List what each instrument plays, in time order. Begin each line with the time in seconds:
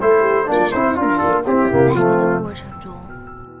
0.00 tuba A3, trombone E4, horn A4, trumpet C5
0.20 horn G4
0.46 tuba A#3, trombone D4, horn F4, trumpet D5
0.71 tuba C4, horn E4, trombone E4, trumpet C5
0.95 tuba D4, horn D4, trombone F4, trumpet A#4
1.18 tuba A#3, trumpet A4
1.46 tuba C4, trombone C4, horn E4, trumpet G4
1.71 tuba C3, trombone A#3
1.93 tuba F3, trombone A3, horn C4, trumpet F4